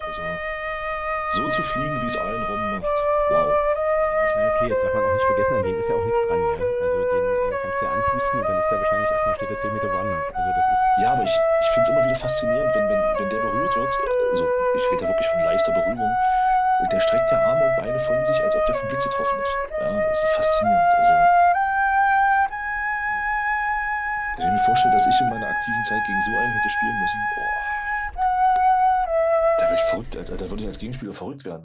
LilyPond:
\new Staff \with { instrumentName = "flute" } { \time 4/4 \tempo 4 = 64 dis''2. d''4 | dis''4 c''4 ais'4 b'4 | cis''4 dis''4 cis''4 fis''4 | e''4 dis''4 cis''4 b'4 |
e''4 fis''4 e''4 dis''4 | cis''4 dis''4 f''4 g''4 | gis''2 fis''4 gis''4~ | gis''2 fis''4 e''4 | }